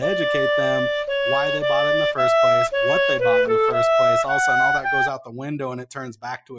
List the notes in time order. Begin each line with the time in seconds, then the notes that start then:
0.01 D5
1.07 C#5
1.60 D5
2.16 E5
2.71 C#5
3.20 B4
3.47 A4
3.72 E5
4.27 F#5
4.82 G5